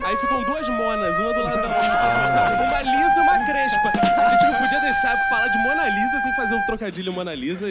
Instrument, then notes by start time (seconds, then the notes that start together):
flute
0.00 C#5
0.58 D#5
1.68 F5
2.85 G5
3.39 G#5
3.96 F5
4.50 G5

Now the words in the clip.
Aí ficam duas monas, uma do lado da outra. Uma lisa e uma crespa. A gente não podia deixar falar de Mona Lisa sem fazer o trocadilho Mona Lisa